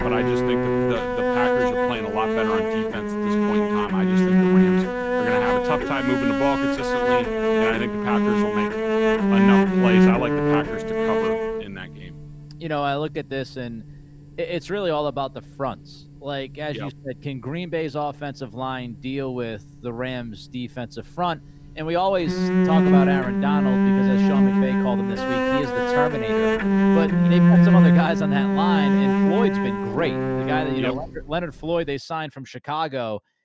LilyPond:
\new Staff \with { instrumentName = "cello" } { \time 4/4 \tempo 4 = 62 b,4 b4 a4 gis4 | fis4 b4 cis'4 b8 a8 | gis4 a8 g8 fis8 d8 a4 | d1~ |
d1~ | d2. fis4 | g2 c'8 b8 a8 g8 | f4 g2 c4 | }